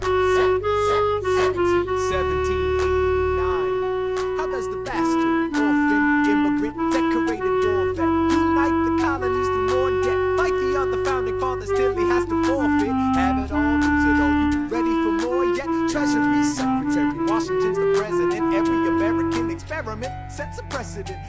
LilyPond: \new Staff \with { instrumentName = "clarinet" } { \time 4/4 \tempo 4 = 98 fis'4 gis'4 fis'8 f'8 fis'4~ | fis'1 | e'4 d'2 e'4 | fis'4 e'2 fis'4~ |
fis'2. g'8 f'8 | e'8 d'8 c'4 d'2 | e'4 f'8 e'8 d'4 c'8 d'8 | e'8 fis'8 g'8 f'8 e'2 | }